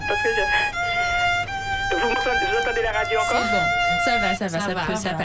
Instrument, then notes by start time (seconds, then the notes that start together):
violin
0.00 G#5
0.72 F5
1.47 G5
2.92 F5